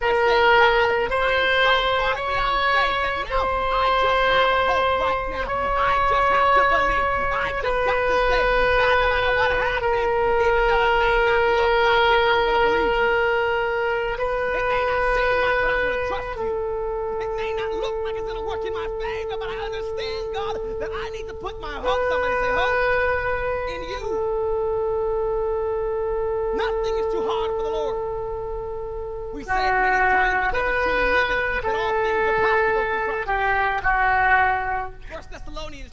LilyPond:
\new Staff \with { instrumentName = "oboe" } { \time 4/4 \tempo 4 = 55 ais'4 c''4 cis''4 c''4~ | c''4 cis''2 b'4~ | b'4 ais'2.~ | ais'4 b'2 a'4~ |
a'1 | b'2 a'2~ | a'2. fis'4 | b'4 a'4. g'8 fis'4 | }